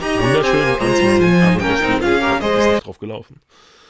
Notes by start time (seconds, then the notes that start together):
0.00 D#4 G4 D#5 A#5
0.19 D4 C#5
0.41 C4 C5 G#5
0.58 A#3
0.79 G#3 F4 A#5
1.00 G3
1.19 F3 G#5
1.43 D#4
1.58 A#3 C#4 A#4 G5
1.80 C4 D#4
1.99 C#4 F4 G#4 F5
2.20 G4 A#4
2.40 G#3 G#4 C5 D#5